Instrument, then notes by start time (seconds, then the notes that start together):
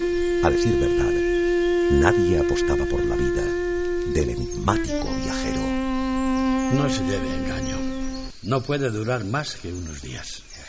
viola
0.00 F4
4.67 E4
4.87 D4
5.05 C4